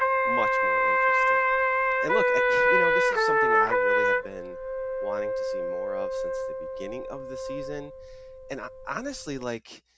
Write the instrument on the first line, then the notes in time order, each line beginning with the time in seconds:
trumpet
0.00 C5
2.08 B4
3.15 A4
3.70 B4
4.21 C5